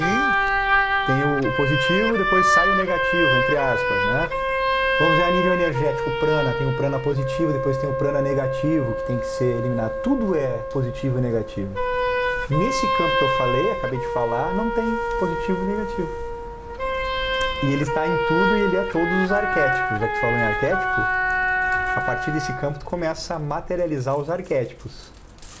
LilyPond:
\new Staff \with { instrumentName = "oboe" } { \time 4/4 \tempo 4 = 84 g'2 c''4 d''4 | c''4 b'4 c''2 | ais'2 c''2~ | c''1~ |
c''8 b'4 c''2 ais'8~ | ais'2.~ ais'8 c''8~ | c''4 ais'4. gis'8 fis'4 | gis'4 fis'2. | }